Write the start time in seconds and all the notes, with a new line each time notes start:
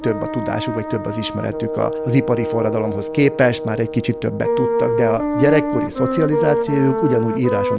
0.00 D#4
1.48 D#3
4.42 A#3
5.15 D4
5.94 C4
6.30 A#3
6.65 A3
7.42 B3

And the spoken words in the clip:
több a tudásuk, vagy több az ismeretük az ipari forradalomhoz képest, már egy kicsit többet tudtak, de a gyerekkori szocializációjuk ugyanúgy íráson,